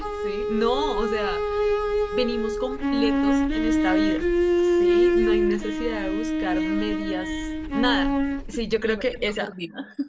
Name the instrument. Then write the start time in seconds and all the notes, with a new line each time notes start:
viola
0.00 G#4
2.80 C#4
3.49 D#4
4.20 F4
5.60 D#4
7.69 C#4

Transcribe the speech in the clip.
¿sí? No, o sea, venimos completos en esta vida, ¿sí? No hay necesidad de buscar medias, nada. Sí, yo creo que esa.